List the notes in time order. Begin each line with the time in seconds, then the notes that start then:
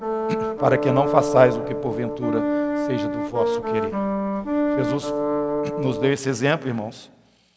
0.00 A3
0.56 D3
2.19 D4
3.33 A#3
3.61 A3
3.91 G3
4.44 D4
5.00 D3